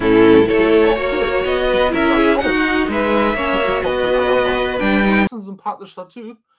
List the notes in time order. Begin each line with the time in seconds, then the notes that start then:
0.00 A2 C#4 E4 A4
0.44 E4 A4 C#5
0.51 A3
0.95 A#3 F#4 C#5
1.45 B3 D#5
1.67 B4
1.89 C#4 E4 A#4 E5
2.16 G#4
2.38 D#4 F#4 F#5
2.88 G#3 B4 E5
3.33 A#3 C#4 C#5
3.64 F#4
3.83 B3 B4 D#5
4.78 G3 D4 G5
5.02 D#4